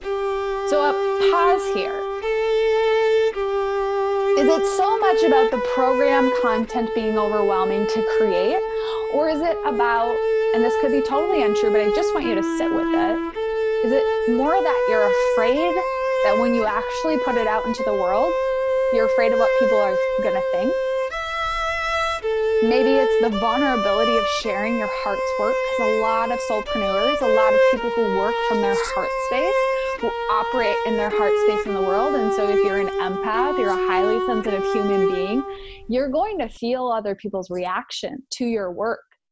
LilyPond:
\new Staff \with { instrumentName = "violin" } { \time 4/4 \tempo 4 = 54 g'2 a'4 g'4~ | g'8 a'8 b'4 a'2~ | a'8 gis'8 a'4 gis'4 e'4 | a'4 b'4 c''4 b'4 |
c''2. e''4 | a'4 d''4 c''2 | d''8 c''8 ais'4 c''4 ais'4 | gis'8 g'4. fis'4 g'4 | }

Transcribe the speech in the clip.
So a pause here. Is it so much about the program content being overwhelming to create? Or is it about, and this could be totally untrue, but I just want you to sit with it. Is it more that you're afraid that when you actually put it out into the world, you're afraid of what people are going to think? Maybe it's the vulnerability of sharing your heart's work because a lot of soulpreneurs, a lot of people who work from their heart space, who operate in their heart space in the world. And so, if you're an empath, you're a highly sensitive human being, you're going to feel other people's reaction to your work.